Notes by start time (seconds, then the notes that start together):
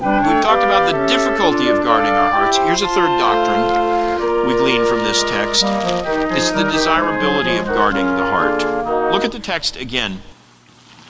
0.00 G3 D4 B4 G5
0.22 A3 C#5
0.46 B3 G4 D5 F5
0.90 C#4 A4 E5
1.40 D4 F4 D5
1.84 A4 D5 F5
2.31 E4 G4 G5
2.53 C5
2.77 F4 A5
3.25 A3 F5
4.18 A#3 A#4 D5
5.15 G#3
5.57 G3 A#3 D#5
5.82 F3
6.03 D#3 D#4 G4
6.29 F3 G#4
6.52 G3 A#4
6.72 D#3 G4
6.95 G#3 G#4 C5
7.19 F#3
7.42 F3 G#3 C#5
7.63 D#3 F#4 C5
7.89 C#3 C#4 F4 A#4
8.37 D3 A#3 G#4
8.84 D#3 D#4 F#4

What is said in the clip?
We've talked about the difficulty of guarding our hearts. Here's a third doctrine we glean from this text it's the desirability of guarding the heart. Look at the text again.